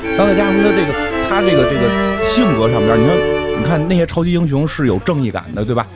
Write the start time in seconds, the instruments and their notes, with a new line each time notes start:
0.00 cello C#4, viola E4, violin A4 G5
0.87 viola D4, cello D4, violin F5
1.10 cello C4, viola E4, violin E5
1.27 cello A#3, viola F4, violin D5
1.52 cello A3
1.72 cello G3, viola A#4, violin E5
2.17 cello A3, viola A4, violin C#5
2.40 viola G4
2.60 cello D3, viola F#4, violin A4 D5